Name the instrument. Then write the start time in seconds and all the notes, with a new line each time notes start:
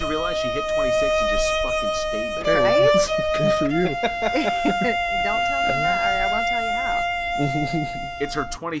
violin
0.00 D#5
2.44 D5
3.07 D#5
3.70 F5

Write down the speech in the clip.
you realize she hit twenty six and just fucking stayed there? Hey, Right? good for you. don't tell me how, or I won't tell you how. It's her twenty